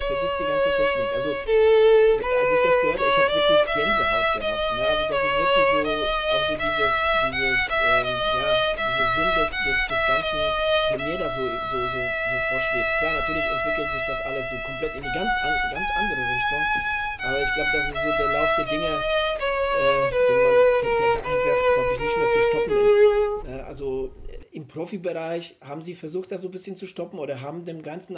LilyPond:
\new Staff \with { instrumentName = "violin" } { \time 4/4 \tempo 4 = 82 cis''2 a'4 b'4 | cis''8 d''8 e''4 dis''4 cis''4 | dis''4 e''4 fis''8 e''8 dis''4 | e''4 fis''8 e''8 dis''4 e''4~ |
e''1~ | e''8 fis''4 gis''2 fis''8~ | fis''8 e''4 dis''4 cis''4 b'8~ | b'8 ais'8 b'4 ais'4 gis'4 | }